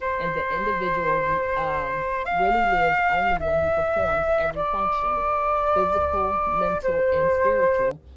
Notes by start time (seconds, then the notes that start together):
0.01 C5
2.25 F5
3.40 E5
4.55 D5
6.82 C5